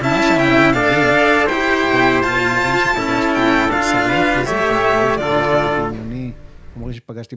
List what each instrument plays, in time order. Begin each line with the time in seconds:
0.00 cello C#4 E4, trumpet E5, violin A5
0.38 violin G5
0.73 cello D4 A4, trumpet D5, violin F5
1.46 cello E4 G4, trumpet C5, violin G5
2.21 cello F4, violin A5
2.95 cello C#4 E4, trumpet A4
3.33 violin G5
3.68 cello D4 F4, violin F5
4.08 trumpet B4
4.45 cello A3 G4, trumpet C#5, violin E5
5.16 cello D3 F4, trumpet A4, violin D5